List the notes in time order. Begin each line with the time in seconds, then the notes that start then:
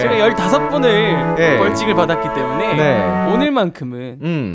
0.00 C#3 E4 A4 C#5
0.37 D3
0.69 E3 G#4 B4
1.07 D4
1.40 A2 C#4 E4 A4
2.09 A3 E4 A4 C#5
2.77 F#3 F#4 D#5